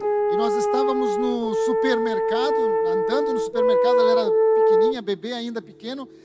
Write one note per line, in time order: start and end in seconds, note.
0.00 1.40 G#4
1.41 3.53 A4
3.53 4.23 B4
4.23 4.93 A4